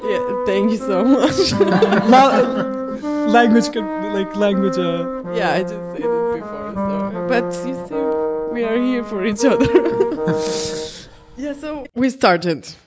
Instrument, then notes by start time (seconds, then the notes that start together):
bassoon
0.00 B3
0.78 C4
1.50 G3
2.24 C4
3.01 D4
3.74 D#4
4.50 C4
5.23 F3
6.00 A#3
6.38 G#3
6.74 G3
7.11 F3
7.90 D#3
8.60 G#3
9.37 A#3
10.15 D#3